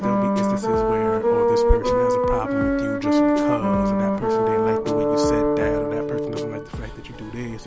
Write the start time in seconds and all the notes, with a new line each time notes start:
0.00 G3
0.61 A3
1.21 A#3
1.80 B3
2.42 C#4
3.02 D4
3.60 G3
4.20 A3
4.83 D3